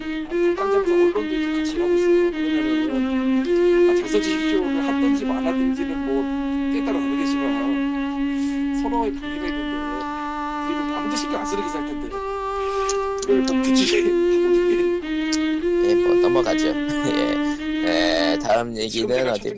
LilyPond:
\new Staff \with { instrumentName = "viola" } { \time 4/4 \tempo 4 = 104 dis'8 f'8 g'8 f'8 dis'4 f'4 | dis'4 c'4 f'4 dis'4 | cis'4 c'4 cis'2~ | cis'1 |
d'1~ | d'4 g'2 c'4 | f'2 dis'4 f'4~ | f'8 dis'8 d'4. dis'4 d'8 | }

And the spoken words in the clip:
아, 담당자면서 언론도 이제 같이 일하고 있어. 그러면은 아, 잘 써주십시오를 하든지 안 하든지는 뭐 때에 따라 다르겠지만 서로의 관계가 있는데 그리고 아무도 신경 안 쓰는 기사일 텐데 그걸 뭐 굳이 파고 들겠냐? 예뭐 넘어가죠 예 에, 다음 얘기는 어디